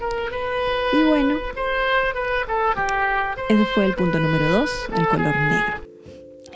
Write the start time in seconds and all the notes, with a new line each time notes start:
0.00 A#4
0.31 B4
1.55 C5
2.14 B4
2.47 A4
2.75 G4
3.36 C5
3.96 B4
4.91 A4
5.17 G#4